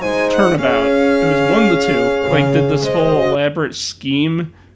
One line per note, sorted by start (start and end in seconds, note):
0.00 0.57 G#3
0.00 0.56 D#4
0.00 0.56 C5
0.00 0.29 G#5
0.32 0.58 F#5
0.57 2.25 C#4
0.57 3.09 G#4
0.57 2.82 C#5
0.57 2.82 F5
2.27 2.82 C#3
2.82 3.35 G#3
2.82 3.35 C5
2.82 3.35 D#5
3.12 3.35 F#4